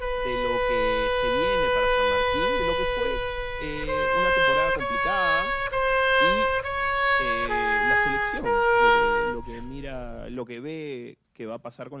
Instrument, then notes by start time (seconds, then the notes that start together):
oboe
0.00 B4
3.87 C5
4.79 C#5
5.71 C5
6.63 C#5
7.48 G#4
8.45 A#4